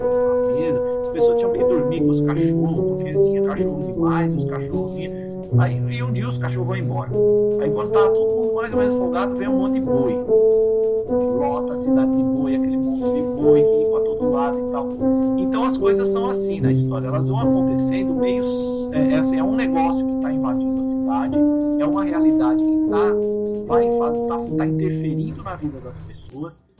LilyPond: \new Staff \with { instrumentName = "tuba" } { \time 4/4 \tempo 4 = 76 b4. ais8 b8 d8 e8 fis8 | g8 fis8 e8 cis8 fis4 b,4~ | b,4 gis4 a4 b4 | c'8 b8 a4 b4 c'4~ |
c'8 b8 a4 b4 c'4 | g4 c4 c'4 b4 | c'2. d'4 | dis'4 gis4 ais4 dis4 | }